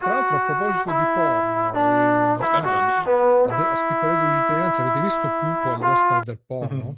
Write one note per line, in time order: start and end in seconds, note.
0.01 0.88 F#4
0.88 1.73 E4
1.73 2.39 D4
2.41 2.63 E4
2.63 3.05 F#4
3.05 3.49 B3
3.50 5.80 E4
5.82 6.23 F4